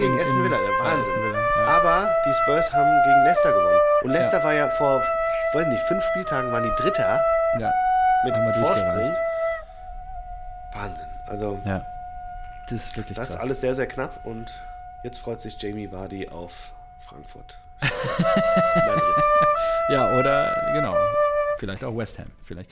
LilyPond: \new Staff \with { instrumentName = "flute" } { \time 4/4 \tempo 4 = 89 c''2 d''4 e''4 | f''4 d''4 e''2~ | e''4~ e''16 dis''4 e''4 fis''8.~ | fis''16 e''2 fis''4.~ fis''16~ |
fis''1~ | fis''1~ | fis''2. e''4 | d''4 e''2 d''4 | }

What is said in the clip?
gegen Aston Villa, der Wahnsinn. Villa, ja. Aber die Spurs haben gegen Leicester gewonnen. Und Leicster Ja. war ja vor, weiß nicht, fünf Spieltagen waren die Dritter ja. mit Einmal Vorsprung. Wahnsinn. Also Ja. Das ist wirklich das ist alles sehr, sehr knapp und jetzt freut sich Jamie Vardy auf Frankfurt. Madrid. Ja, oder genau. Vielleicht auch West Ham. Vielleicht